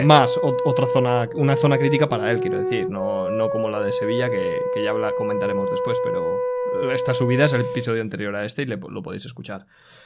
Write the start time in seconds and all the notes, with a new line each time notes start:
0.00 B4
1.26 A#4
2.08 F#4
2.92 C#5
3.72 B4